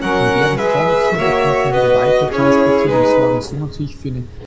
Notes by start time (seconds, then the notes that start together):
0.00 F#3 C#4 A#4 F#5
0.56 G#3 G#4 B4 E5
1.16 A#3 F#4 C#5
1.71 B3 B4 D#5
2.28 C#4 E4 G#4 C#5
2.86 G#3 D#4 B4